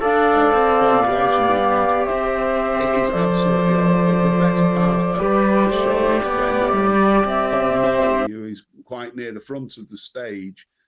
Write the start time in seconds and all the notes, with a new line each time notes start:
0.00 D4 A4 D5 F5
0.52 C4
1.05 B3 G4
2.05 C4 C5 E5
3.11 F3 A4 D5
5.17 G3 G4 B4
5.69 A3 C5
6.23 B3 D5
6.72 G3
7.24 C4 E5
7.77 C5